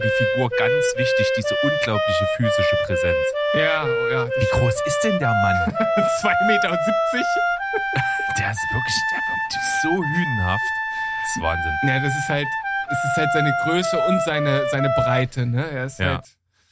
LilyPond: \new Staff \with { instrumentName = "clarinet" } { \time 4/4 \tempo 4 = 126 c''4 b'4 c''4 d''4 | dis''4 d''4 c''4 d''4 | ais'4 c''4 d''4 f''4 | e''4 f''4 e''4 f''4 |
g''2 a''2 | g''4 a''2. | g''2 a''8 g''8 f''4~ | f''4 e''4 d''4 e''4 | }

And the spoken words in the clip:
die Figur ganz wichtig, diese unglaubliche physische Präsenz. ja, oh ja, Wie groß ist denn der Mann? stimmt. Zwei Meter und siebzig. Der ist wirklich, der wirkt so hünenhaft. Das ist Wahnsinn. Ja, das ist halt, es ist halt seine Größe und seine, seine Breite, ne? Er ist Ja. halt,